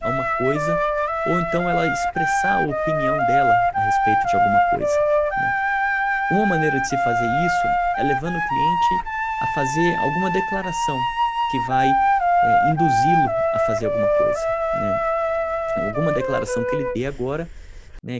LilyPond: \new Staff \with { instrumentName = "flute" } { \time 4/4 \tempo 4 = 113 e''4 d''4 e''4 f''4 | g''4 dis''4 f''4 g''4 | f''4 d''4 g''2~ | g''4 f''2 g''8 gis''8 |
ais''4 a''2. | ais''2 g''4 f''4 | g''4 e''4 d''4 e''4~ | e''2 d''8 c''8 b'4 | }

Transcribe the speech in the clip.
a uma coisa, ou então ela expressar a opinião dela a respeito de alguma coisa. Né? Uma maneira de se fazer isso é levando o cliente a fazer alguma declaração que vai é, induzi-lo a fazer alguma coisa. Né? Alguma declaração que ele dê agora né,